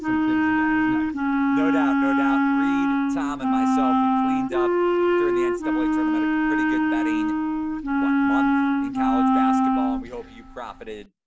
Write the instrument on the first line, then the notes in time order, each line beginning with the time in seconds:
clarinet
0.00 D#4
1.13 C#4
3.40 C4
4.49 F4
5.59 D#4
7.82 C#4
8.91 C4